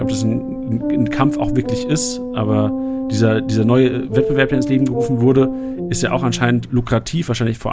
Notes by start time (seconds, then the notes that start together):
0.00 C4
0.80 D4
1.64 B3
2.45 C4
4.11 A3
4.49 D4
4.93 A#3
5.36 C4
5.76 F3